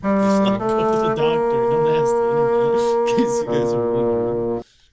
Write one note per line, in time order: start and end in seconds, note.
0.03 0.58 G3
0.58 1.16 A3
1.16 3.45 A#3
3.45 4.60 A#2